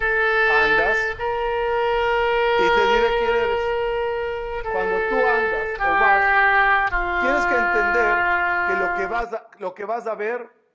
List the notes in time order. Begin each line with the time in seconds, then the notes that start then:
0.00 A4
1.19 A#4
4.64 A4
5.78 G4
6.90 F4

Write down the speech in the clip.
andas y te diré quién eres. Cuando tú andas o vas, tienes que entender que lo que vas a, lo que vas a ver